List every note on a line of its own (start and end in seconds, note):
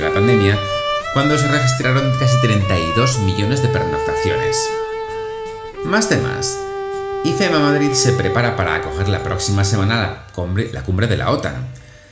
0.00 0.52 G4
0.53 1.02 D5
1.02 1.80 E5
1.81 2.60 D5
2.61 3.13 C#5
3.13 5.74 A4
5.74 10.16 G4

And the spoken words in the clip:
la pandemia, cuando se registraron casi 32 millones de pernoctaciones. Más temas. IFEMA Madrid se prepara para acoger la próxima semana la cumbre, de la OTAN.